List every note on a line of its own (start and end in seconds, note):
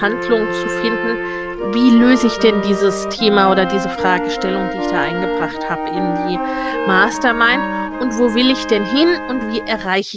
0.00 1.56 F3
0.00 2.36 F4
0.00 1.57 A4
0.00 1.57 C5
1.56 1.96 A#3
1.56 3.15 A#4
1.56 2.36 D5
1.96 2.35 A3
2.36 3.15 G3
2.36 3.15 G4
2.36 3.15 D#5
3.16 3.96 F3
3.16 3.96 C4
3.16 3.94 C5
3.16 5.53 F5
3.94 4.34 A#3
3.94 4.35 D4
3.94 6.31 A#4
4.34 4.73 C4
4.34 4.75 D#4
4.75 5.11 D4
4.75 5.13 F4
5.11 5.50 A#3
5.11 5.51 D4
5.51 5.91 D#4
5.51 9.86 D#4
5.51 6.71 G5
5.93 6.32 D4
6.32 6.71 C4
6.32 7.12 C5
6.71 7.11 A#3
6.71 7.10 G#5
7.10 7.50 G#3
7.10 7.91 C#5
7.10 7.87 A#5
7.50 7.89 G3
7.87 9.86 G#3
7.87 9.87 C5
7.87 9.84 G#5